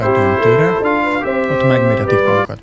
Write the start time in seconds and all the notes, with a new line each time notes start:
0.00 C4 E4 G4 C5
0.38 A3 A4
0.81 D4 F4 F5
1.03 B4
1.20 C4 G4 C5 E5
2.03 G3 B4 D5
2.26 F4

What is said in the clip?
egy döntőre, ott megméretik magukat